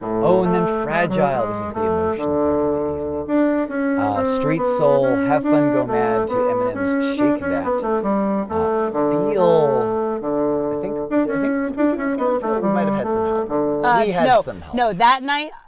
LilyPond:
\new Staff \with { instrumentName = "bassoon" } { \time 4/4 \tempo 4 = 138 a,4 a4 gis8 fis8 gis4 | a4 d2~ d8 d'8~ | d'8 cis'4 c'4 b4 cis'8~ | cis'8 d'4 a4 b4 cis'8~ |
cis'8 d'8 cis'8 b8 a8 g4 a8~ | a8 d4 a2 d8~ | d4. d'8 cis'4 d'8 cis'8 | b8 a8 g4 a4 d4 | }